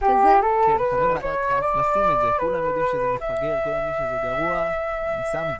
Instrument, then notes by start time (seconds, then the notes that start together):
flute
0.01 G4
0.41 A4
0.78 B4
1.21 C#5
1.61 D5
2.38 B4
3.20 E5